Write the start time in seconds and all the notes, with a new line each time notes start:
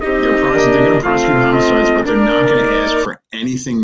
0.00 C4 D#4 G4 D#5
0.51 A#3 D4
1.02 A3 C4 F4 F5
1.53 D#5
2.04 A#3 D4 A#4 D5
2.55 D#4